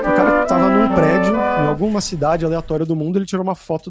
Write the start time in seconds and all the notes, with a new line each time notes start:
0.00 B3 D4 G4 D5
0.23 F4
0.44 C4 E4 E5
0.88 F#3 A4 D5
1.32 G#3 B3 B4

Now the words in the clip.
O cara tava num prédio, em alguma cidade aleatória do mundo, ele tirou uma foto